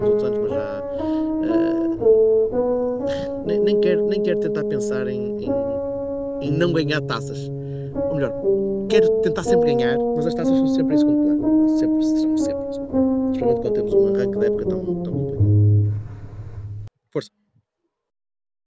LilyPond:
\new Staff \with { instrumentName = "tuba" } { \time 4/4 \tempo 4 = 121 gis4 cis'4 dis'4 e'4 | a4 b4 cis'4 gis4~ | gis2. cis'4~ | cis'4 cis2. |
cis'4 g4 a4 ais4~ | ais4 c'4 d'4 dis'4~ | dis'4 cis'4 c'4 ais8 gis8 | g4 gis8 fis8 f8 cis8 gis,4 | }